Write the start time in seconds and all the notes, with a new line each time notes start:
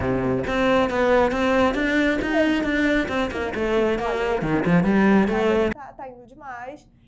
0.00 C3
0.47 C4
0.90 B3
1.31 C4
1.74 D4
2.21 D#4
2.63 D4
3.08 C4
3.31 A#3
3.55 A3
3.98 A#3
4.42 D#3
4.65 F3
4.83 G3
5.27 A3